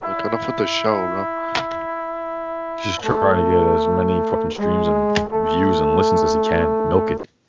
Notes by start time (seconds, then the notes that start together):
0.02 E4
3.02 A3
4.58 G#3
5.29 A3